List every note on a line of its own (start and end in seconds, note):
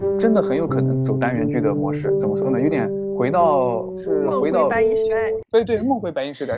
0.00 0.67 G3
0.68 1.35 C3
1.35 2.02 D3
2.03 3.37 G3
3.38 4.05 F#3
4.05 4.72 G3
4.74 5.41 A3